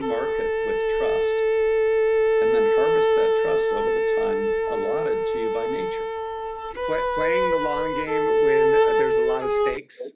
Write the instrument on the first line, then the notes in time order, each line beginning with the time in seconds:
violin
0.00 A4
6.75 B4
8.06 A4
9.40 G#4